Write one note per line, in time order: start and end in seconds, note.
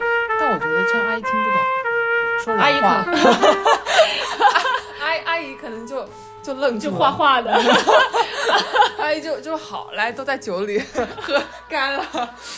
0.00 0.28 A#4
0.28 0.59 A4
0.60 1.21 A#4
1.23 1.84 C5
1.84 2.45 A#4
2.47 3.06 A4
3.06 3.36 F4
3.38 3.65 G4
3.65 11.00 G#4